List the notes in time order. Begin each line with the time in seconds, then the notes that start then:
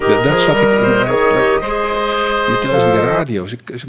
0.00 D#3 G4 A#4 D#5
0.27 F3 G#4
0.52 G3 A#4
0.81 C5
1.06 D#3 G#4 C#5
1.34 G4
1.60 G#3 G#4 C5
2.69 F3 A4 F5
2.95 D#5